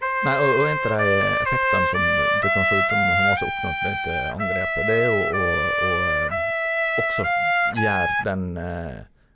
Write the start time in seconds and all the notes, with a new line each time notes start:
0.01 C5
0.98 D5
1.45 C5
1.94 D5
2.42 E5
2.89 F5
3.36 G5
4.39 E5
5.32 D5
6.30 E5
7.23 F5
7.75 G#5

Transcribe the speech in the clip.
Nei, og, og en av de effektene som det kan se ut som Hamas har oppnådd med dette angrepet, det er jo å, å eh, også gjøre den eh,